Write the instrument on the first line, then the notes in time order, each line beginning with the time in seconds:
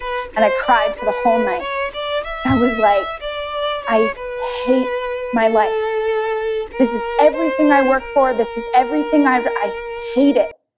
violin
0.00 B4
0.35 C5
0.62 D5
0.97 B4
1.59 C#5
1.93 D5
2.23 E5
3.20 D5
3.83 C#5
4.15 B4
5.39 A4
6.72 A#4
7.33 C5
7.98 A#4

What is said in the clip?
and I cried for the whole night because I was like, I hate my life. This is everything I work for. This is everything I've, I hate it.